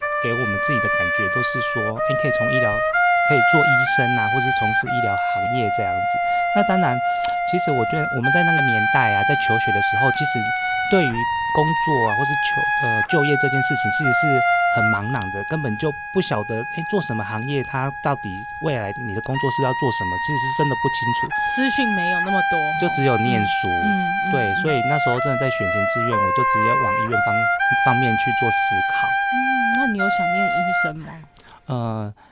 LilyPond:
\new Staff \with { instrumentName = "trumpet" } { \time 4/4 \tempo 4 = 62 d''2 dis''4 f''4 | g''4 f''2.~ | f''8 g''2 fis''4 ais''8~ | ais''8 gis''4 fis''4 f''4 gis''8~ |
gis''1 | ais''2 gis''4 g''4~ | g''4. f''8 e''4 c''4 | f''8 g''2~ g''8 f''4 | }